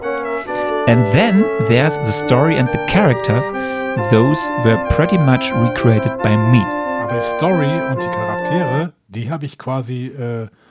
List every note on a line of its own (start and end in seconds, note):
0.00 0.44 A#3
0.00 0.45 C#4
0.00 0.21 C#5
0.00 0.24 F#5
0.21 0.43 A#4
0.21 0.46 E5
0.44 0.67 B3
0.44 1.33 D4
0.44 0.88 F#4
0.44 0.89 D5
0.67 0.89 A3
0.89 1.33 G3
0.89 1.35 B4
0.89 1.77 E5
1.33 1.75 A3
1.33 1.76 C#4
1.33 2.67 A4
1.75 2.20 D3
1.75 3.08 D4
1.75 2.66 F#5
2.22 2.65 D4
2.65 2.87 A#3
2.65 2.88 A#4
2.65 3.08 G5
2.88 3.13 A3
2.88 3.09 C5
3.08 3.52 G3
3.08 3.97 G4
3.08 3.53 D5
3.08 3.52 A#5
3.52 3.96 C4
3.52 4.42 C5
3.52 3.97 G5
3.97 5.29 F4
3.97 4.19 F4
3.97 4.84 A5
4.19 4.41 E4
4.41 4.63 D4
4.41 5.30 D5
4.67 4.87 C4
4.84 5.31 A#3
4.84 6.17 G5
5.30 5.53 C4
5.30 5.50 E4
5.30 6.62 C5
5.50 5.74 D4
5.50 5.72 F4
5.74 5.96 E4
5.74 5.97 G4
5.96 6.18 C4
5.96 6.18 E4
6.18 7.50 F4
6.18 6.41 F4
6.18 7.06 A5
6.42 6.62 E4
6.62 6.84 D4
6.62 7.51 D5
6.84 7.06 C4
7.07 7.50 A#3
7.07 7.95 G5
7.50 7.94 C4
7.50 7.95 E4
7.50 8.83 C5
7.95 8.83 F3
7.95 8.39 F4
7.95 8.83 A5
8.40 8.83 D4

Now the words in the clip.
And then there's the story and the characters. Those were pretty much recreated by me. Aber die Story und die Charaktere, die habe ich quasi äh,